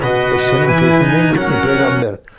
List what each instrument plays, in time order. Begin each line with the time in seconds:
0.00 double bass B2, cello F#4, trumpet B4, violin D#5
0.65 double bass E3, cello E4, violin G#5
1.01 cello D#4
1.35 double bass F#3, cello C#4, trumpet A#4, violin F#5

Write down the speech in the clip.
E senin peşinden gittiğin peygamber